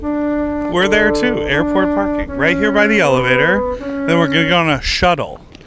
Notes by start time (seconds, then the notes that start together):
0.00 D4
0.77 D3
1.51 D4
2.26 C#4
3.00 B3
3.79 C#4